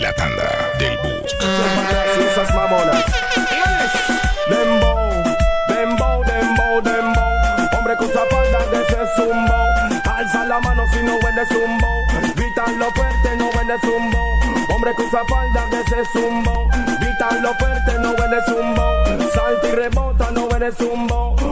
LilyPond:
\new Staff \with { instrumentName = "clarinet" } { \time 4/4 \tempo 4 = 97 d''2 cis''4 d''4 | e''4 fis''2 d''4 | e''2 g''4 f''4~ | f''4 c''4 d''8 e''8 f''4 |
g''4 a''2. | ais''1~ | ais''2. g''4~ | g''4 f''4 dis''4 d''4 | }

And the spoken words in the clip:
La tanda del bus. Y esas mamonas. Dembow, dembow, dembow, dembow. Hombre que usa falda de ese zumbo. Alza la mano si no huele zumbo. Gritanlo fuerte, no huele zumbo. Hombre que usa falda de ese zumbo. Gritanlo fuerte, no huele zumbo. Salta y rebota, no huele zumbo.